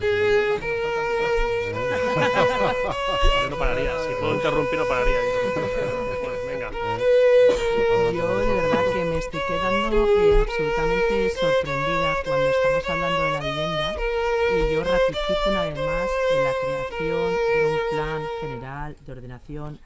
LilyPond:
\new Staff \with { instrumentName = "violin" } { \time 4/4 \tempo 4 = 103 gis'4 ais'2 b'4~ | b'4 cis''4 b'2~ | b'2.~ b'8 ais'8 | b'4 ais'4 b'2 |
cis''4 gis'4 ais'4. c''8 | cis''4 c''4 cis''4 dis''4 | ais'4. c''8 d''4 c''4~ | c''4 ais'2. | }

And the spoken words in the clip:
El problema es que nos faltan micrófonos. ¿Eh? yo no pararía. Si puedo interrumpir, no pararía. bueno, venga. ¿Eh? Yo de verdad que me estoy quedando eh, absolutamente sorprendida cuando estamos hablando de la vivienda y yo ratifico una vez más en la creación de un plan general de ordenación